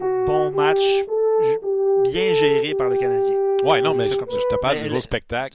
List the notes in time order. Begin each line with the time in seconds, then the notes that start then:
0.00 F#4
0.52 G4
1.07 A4
1.62 G4
2.13 A4
2.67 G4
4.26 B4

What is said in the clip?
bon match, bien géré par le Canadien. Ouais, non, mais je, je te parle Mais du nouveau le- spectacle.